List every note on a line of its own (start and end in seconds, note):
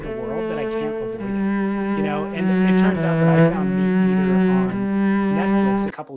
0.03 1.19 A3
1.19 2.35 G3
2.35 2.94 F#3
2.95 3.52 E3
3.52 4.70 F#3
4.70 5.88 G3